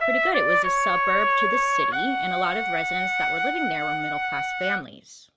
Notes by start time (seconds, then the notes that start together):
0.00 E5
0.33 D5
0.64 C#5
1.91 F#5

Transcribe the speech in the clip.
pretty good. It was a suburb to the city, and a lot of residents that were living there were middle class families.